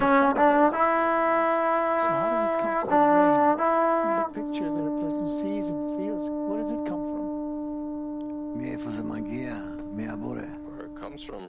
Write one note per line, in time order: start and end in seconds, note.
0.00 0.35 C#4
0.36 0.72 D4
0.72 2.86 E4
2.89 3.57 D4
3.57 4.29 E4
4.29 11.40 D4